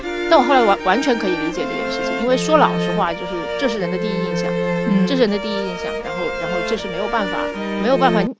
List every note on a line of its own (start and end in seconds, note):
0.00 0.75 D4
0.00 0.77 F4
0.00 1.51 A#4
0.00 0.77 F5
0.77 1.15 D#4
0.77 1.54 D#4
0.77 1.54 G5
1.17 1.54 D4
1.51 2.27 A3
1.51 2.29 C4
1.51 2.26 C5
1.51 2.29 F5
2.27 3.02 F3
2.27 7.53 F4
2.27 3.04 A4
2.27 3.04 D#5
3.04 3.78 A#3
3.04 3.77 A#4
3.04 3.79 D5
3.77 5.28 F3
3.77 5.27 A4
3.77 5.27 C5
5.27 6.41 A#3
5.27 6.03 A#4
5.27 5.64 D5
5.64 6.01 D#5
6.03 6.76 C5
6.03 6.77 F5
6.41 6.79 A3
6.76 7.17 A#3
6.76 7.88 A#4
6.76 7.52 D5
7.17 7.54 D4
7.53 7.90 G3
7.53 7.90 D#4
7.53 8.27 D#5
7.90 8.27 F3
7.90 8.27 F4
7.90 8.27 A4